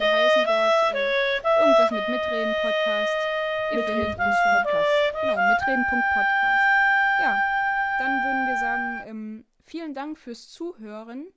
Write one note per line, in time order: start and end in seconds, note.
0.00 0.46 D#5
0.46 0.93 E5
0.93 1.41 C#5
1.43 1.90 E5
1.90 4.16 D#5
4.17 4.64 F5
4.64 5.12 D5
5.13 5.35 D#5
5.35 5.59 F5
5.59 9.05 G5